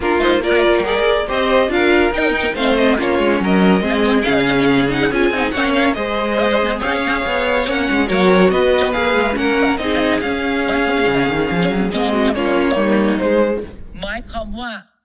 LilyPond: <<
  \new Staff \with { instrumentName = "violin" } { \time 4/4 \tempo 4 = 141 ais'8 c''8 d''4 ais'4 dis''4 | f''4 g''4 f''8 dis''8 cis''4 | dis''2 f''4. fis''8 | gis''4 fis''8 f''8 dis''2 |
f''2 fis''4 cis''4 | dis''4 f''4 fis''4 dis''4 | f''1 | dis''4 cis''2 c''4 | }
  \new Staff \with { instrumentName = "violin" } { \time 4/4 f'4 ais'4 d''4 c''4 | ais'2 c''4 f'4 | ais'4 gis'2.~ | gis'4 cis''4 c''2 |
cis''2. ais'4 | b'2 ais'4 gis'4~ | gis'1~ | gis'8 fis'8 f'4 dis'2 | }
  \new Staff \with { instrumentName = "viola" } { \time 4/4 d'8 dis'8 f'4 gis'4 g'4 | f'4 dis'4 c'4 cis'4~ | cis'4 c'4 cis'4. dis'8 | f'8 dis'8 cis'4 gis'2~ |
gis'2 cis'4 fis'4~ | fis'4 gis'4 cis'4 dis'4 | cis'1 | c'4 cis'4 ais4 gis4 | }
  \new Staff \with { instrumentName = "cello" } { \time 4/4 ais2. c'4 | d'4 dis'4 a4 ais8 gis8 | fis4 gis4 cis2 | cis'8 c'8 ais4 gis2 |
cis'4 b4 ais8 gis8 fis4 | b4 ais8 gis8 ais4 c'4 | cis'2 cis8 dis8 f8 fis8 | gis4 ais4 g4 gis4 | }
>>